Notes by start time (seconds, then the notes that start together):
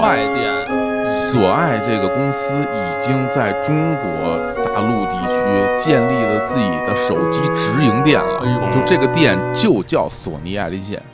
0.00 C#4 G#4 F5
0.66 C4 G#4 D#5 G#5
1.31 C#4 C#5 F5
4.23 B3
4.54 A#3 F#4 F#5
5.19 B3 B4 D#5
5.83 A#3 C#5 E5
6.47 B3 B4 D#5
7.14 E3 G#4 C#5
7.76 F#3 F#4 A#4
8.10 E4
8.42 B2 D4 F#4 B4